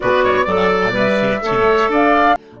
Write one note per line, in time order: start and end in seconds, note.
0.00 0.47 B3
0.00 0.46 F#4
0.00 0.24 B4
0.00 0.94 D5
0.24 0.44 C#5
0.44 0.92 F#3
0.44 0.92 A4
0.44 1.40 D5
0.92 1.40 G3
0.92 1.40 B4
0.92 1.92 E5
1.41 1.88 A3
1.41 2.36 A4
1.41 1.90 C#5
1.88 2.36 D4
1.88 2.36 D5
1.88 2.36 F5